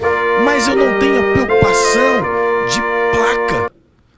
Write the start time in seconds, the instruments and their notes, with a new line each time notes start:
0.00 tuba A#3, trombone F4, horn A#4, trumpet D5
0.70 tuba G3, trombone G4, trumpet D#5
1.46 tuba A3, trombone F4, horn C5, trumpet F5
1.84 trumpet D#5
2.20 tuba A#3, horn A#4, trumpet D5